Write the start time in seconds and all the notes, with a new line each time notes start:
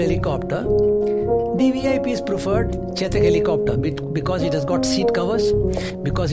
0.00 F#3
0.63 G#3
1.27 A#3
1.57 C4
1.86 C#4
2.48 F#3
3.14 G#3
3.75 C#3
4.39 C#4
4.70 C4
5.00 A#3
5.32 G#3
5.61 F#3